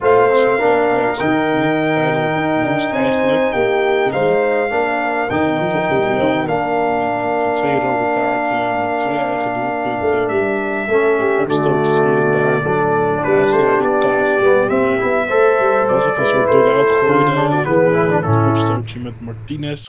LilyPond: <<
  \new Staff \with { instrumentName = "trumpet" } { \time 4/4 \tempo 4 = 102 f''2 g''2~ | g''4 gis''4 g''4 f''4~ | f''4 g''2 f''4~ | f''1~ |
f''4. e''2 d''8~ | d''2~ d''8 b'8 c''8 d''8~ | d''4 e''2 d''4 | c''4.~ c''16 d''16 b'4 a'4 | }
  \new Staff \with { instrumentName = "horn" } { \time 4/4 c''4 ais'2.~ | ais'4 c''4 g'4 c''4 | ais'1~ | ais'1~ |
ais'2~ ais'8 a'8 g'8 fis'8~ | fis'4. a'4 g'4.~ | g'2 c''4. b'8~ | b'8 a'4 gis'16 fis'16 gis'4 e'4 | }
  \new Staff \with { instrumentName = "trombone" } { \time 4/4 f'8 c'8 d'4 dis'2~ | dis'1 | d'4 dis'2 d'4~ | d'1~ |
d'2~ d'8 cis'4 a8~ | a4. d'2~ d'8~ | d'8 b8 c'8 e'8 a'4. e'8~ | e'4 f'8 d'8 b8 e'16 d'16 cis'4 | }
  \new Staff \with { instrumentName = "tuba" } { \time 4/4 a4 ais4 dis2 | dis'8 d'8 c'4 ais4 gis4 | ais4 dis8 f8 g8 dis8 ais4~ | ais1~ |
ais4 a8 g4 a4 d8~ | d4. fis4 g8 a8 b8~ | b8 g8 c'8 b8 a8 g8 fis8 gis8 | a4 d4 e4 a,4 | }
>>